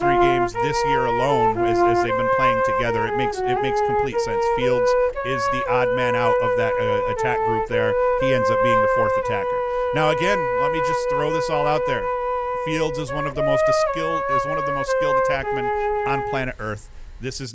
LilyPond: \new Staff \with { instrumentName = "flute" } { \time 4/4 \tempo 4 = 117 f'4 ais'4. a'8 f'4 | c''4. ais'8 gis'8 fis'8 gis'4 | ais'4 b'4 cis''4 b'4~ | b'2 a'4 b'4 |
c''2 b'2~ | b'1~ | b'4. cis''8 dis''4 cis''4~ | cis''4 c''4 gis'2 | }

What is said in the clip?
three games this year alone, as, as they've been playing together, it makes it makes complete sense. Fields is the odd man out of that uh, attack group. There, he ends up being the fourth attacker. Now, again, let me just throw this all out there Fields is one of the most skilled is one of the most skilled attackmen on planet Earth. This is